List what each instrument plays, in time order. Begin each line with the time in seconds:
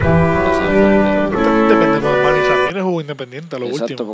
0.00 double bass E3, horn E4, violin G4, trumpet B4
0.33 double bass F#3
0.65 double bass G3, horn D4
1.32 double bass A3, horn C#4, violin E4, trumpet A4
2.00 double bass B3, horn F#4, violin B4, trumpet D5